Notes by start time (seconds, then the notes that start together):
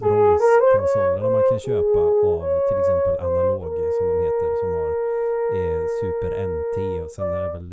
0.01 G#4
0.40 A#4
0.59 C5
0.78 C#5
1.20 C5
1.63 G#4
2.39 C#5
3.20 C5
3.62 A#4
7.18 D5